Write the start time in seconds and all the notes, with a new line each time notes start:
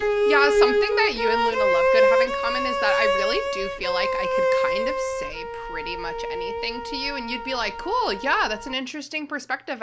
0.00 G#4
1.16 A#4
1.52 C5
2.27 C#5
3.82 C5
5.32 A#4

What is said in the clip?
Yeah, something that you and Luna Lovegood have in common is that I really do feel like I could kind of say pretty much anything to you, and you'd be like, "Cool, yeah, that's an interesting perspective.